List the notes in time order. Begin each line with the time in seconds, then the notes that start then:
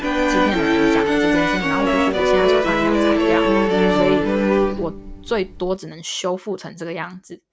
0.00 B3 D4 B4 G5
0.52 C#4 E4 A4
1.05 D4 F#5
1.33 B4
1.59 A#3 C#4 C#5
1.85 E5
2.12 B3 F#4 B4 D5
2.41 A3
2.63 G#3 E4 E5
2.93 D5
3.14 A3 A4 C#5
3.45 G3
3.69 F#3 D4 D5
3.94 D3
4.23 G3 B4
4.48 G4